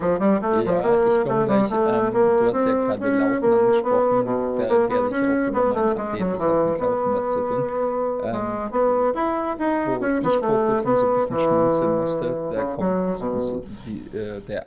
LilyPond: \new Staff \with { instrumentName = "bassoon" } { \time 4/4 \tempo 4 = 141 f8 g8 a8 f8 ais4 a8 g8 | a4 ais4 c'4 cis'4 | ais4 b4 b,4 ais8 b8 | cis'4 b8 a8 gis8 fis8 e4 |
b2.~ b8 gis8~ | gis8 b4 e'4 dis'4 cis'8 | b8 a4 b4 e4.~ | e4. cis8 fis4 b,4 | }